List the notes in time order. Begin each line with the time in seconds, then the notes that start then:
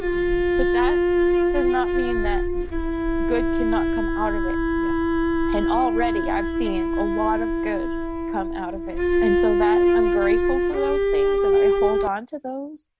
0.00 F4
2.69 E4
8.96 F4
10.74 G4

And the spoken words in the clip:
Mm-hmm. But that does not mean that good cannot come out of it. Yes. And already I've seen a lot of good come out of it. And so that I'm grateful for those things and I hold on to those.